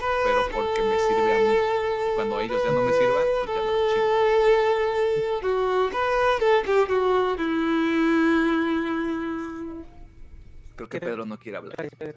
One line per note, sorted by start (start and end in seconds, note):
0.00 0.49 B4
0.52 2.48 A4
2.48 3.46 B4
3.46 5.41 A4
5.41 5.91 F#4
5.92 6.39 B4
6.39 6.64 A4
6.66 6.88 G4
6.88 7.37 F#4
7.37 9.83 E4